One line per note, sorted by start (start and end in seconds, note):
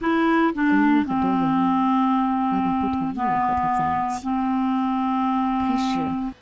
0.00 0.53 E4
0.54 1.05 D4
1.05 3.15 C4
3.15 4.21 B3
4.22 6.33 C4